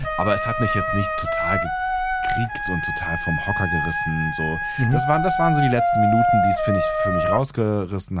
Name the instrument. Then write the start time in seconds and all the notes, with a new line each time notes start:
flute
0.03 D#5
1.24 E5
1.64 F#5
2.48 G#5
4.91 F#5
5.75 F5
6.56 D#5